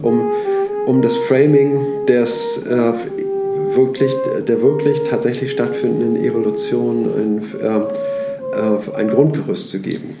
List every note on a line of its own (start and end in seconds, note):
0.04 0.44 G#4
0.44 0.65 G4
0.65 0.87 G#4
0.87 1.31 A#4
1.31 2.17 G#4
2.17 2.61 A#4
2.66 2.84 D#4
2.84 3.06 F4
3.08 3.95 G4
3.95 4.40 C5
4.41 5.29 A#4
5.30 7.50 G#4
7.51 8.39 C#5
8.39 8.83 C5
8.83 9.27 C#5